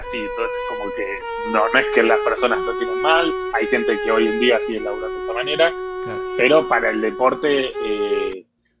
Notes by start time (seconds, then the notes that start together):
0.02 B4
1.20 A#4
1.78 G#4
2.37 F#4
3.54 G#4
4.77 F#4
7.72 G#4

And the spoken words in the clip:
así, entonces como que no, no es que las personas lo tienen mal, hay gente que hoy en día sigue laburando de esa manera, pero para el deporte eh,